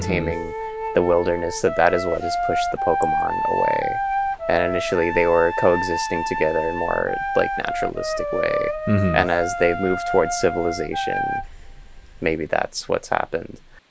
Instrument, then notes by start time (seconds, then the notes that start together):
flute
0.00 A4
1.63 E5
2.19 F5
2.76 G5
3.28 A5
3.81 G5
4.39 E5
4.93 A5
7.06 G5
7.63 F5
7.94 D#5
8.18 D5
8.71 D#5
9.25 F5
10.91 G5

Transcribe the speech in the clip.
taming the wilderness that that is what has pushed the pokemon away and initially they were coexisting together in more like naturalistic way Mhm. and as they've moved towards civilization maybe that's what's happened